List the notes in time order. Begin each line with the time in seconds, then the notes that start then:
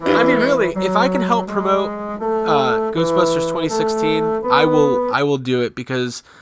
0.00 E3
0.74 F#3
1.46 G#3
2.19 A3
2.95 E3
3.68 A3
4.41 B3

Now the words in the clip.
I mean, really, if I can help promote uh, Ghostbusters 2016, I will. I will do it because,